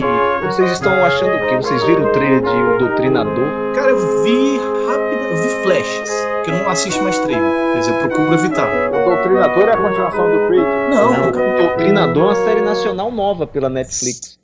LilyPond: <<
  \new Staff \with { instrumentName = "trumpet" } { \time 4/4 \tempo 4 = 148 cis''4. dis''8 f''4 dis''4 | cis''4 c''4 ais'4. gis'8~ | gis'1 | dis''1 |
e''4 fis''4 gis''2 | fis''4 e''4 fis''8 e''8 dis''4 | cis''4 b'4 e''2 | dis''4 e''4 cis''2 | }
  \new Staff \with { instrumentName = "horn" } { \time 4/4 gis'4 ais'8 c''8 cis''4. c''8 | ais'4. gis'4. g'4 | gis'1~ | gis'2. c''4 |
cis''4 b'2.~ | b'4 cis''2 b'4 | ais'4 gis'2 fis'4~ | fis'4 gis'4 fis'2 | }
  \new Staff \with { instrumentName = "trombone" } { \time 4/4 f'4 fis'4 gis'4. dis'8 | f'8 dis'4. f'4 dis'8. cis'16 | c'1~ | c'2. gis'4~ |
gis'4 fis'4 e'2 | fis'4 gis'4 fis'2~ | fis'8 e'8 dis'4 cis'2 | b2 ais2 | }
  \new Staff \with { instrumentName = "tuba" } { \time 4/4 cis'4 fis4 cis4 gis4~ | gis8 g8 gis8 c'8 cis'8 ais8 dis'8 dis8 | gis1~ | gis1 |
cis'4 dis'4 e'2 | dis'4 cis'8 b8 ais4 b4 | fis4 gis4 cis'4 ais4 | b4 e4 fis2 | }
>>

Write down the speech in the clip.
e vocês estão achando o quê? Vocês viram o trailer de O Doutrinador? Cara, eu vi rápida. Eu vi flashes. Porque eu não assisto mais trailer. Quer dizer, eu procuro evitar. O Doutrinador é a continuação do Creed. Não, cara. O Doutrinador é uma série nacional nova pela Netflix.